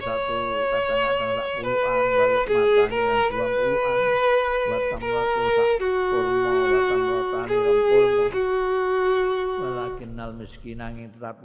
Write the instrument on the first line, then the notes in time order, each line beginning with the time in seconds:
violin
0.00 C#5
1.63 B4
2.47 G#4
2.90 A#4
3.30 B4
5.01 A#4
5.80 F#4
7.48 G#4
8.33 F#4